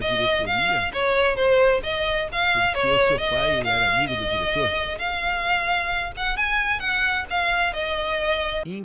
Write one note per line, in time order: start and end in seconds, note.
0.01 0.46 D#5
0.46 0.91 F5
0.93 1.35 C#5
1.35 1.81 C5
1.83 2.28 D#5
2.32 2.74 F5
2.74 3.18 C#5
3.18 3.63 D#5
3.64 4.07 F5
4.07 4.98 D#5
4.98 6.12 F5
6.17 6.36 F#5
6.36 6.79 G#5
6.79 7.25 F#5
7.30 7.73 F5
7.73 8.63 D#5